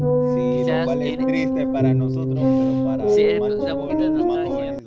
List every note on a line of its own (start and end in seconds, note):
0.00 1.17 B3
1.17 1.77 C4
1.79 2.39 C3
2.39 2.99 C4
3.00 3.58 G#3
3.58 3.88 C#4
3.89 4.18 D#4
4.18 4.48 F4
4.48 4.78 C#4